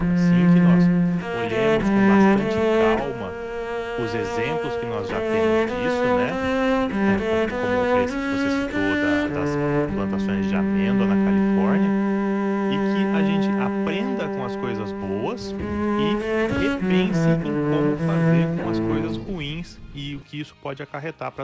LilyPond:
\new Staff \with { instrumentName = "cello" } { \time 4/4 \tempo 4 = 100 f2 ais8 a8 g4 | a4 ais2.~ | ais8 a4 b4 c'4 g8 | a8 b4 cis'4 d'4 d8~ |
d8 g2.~ g8~ | g1~ | g2 gis4 a8 cis'8 | fis8 e8 d4 e4 a,4 | }